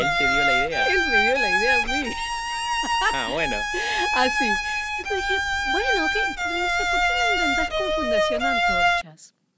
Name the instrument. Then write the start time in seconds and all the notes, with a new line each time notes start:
violin
0.00 F5
0.72 G5
1.35 G#5
1.87 G5
2.04 A#5
3.37 G#5
5.05 G5
6.36 F5
7.70 D#5
8.40 F5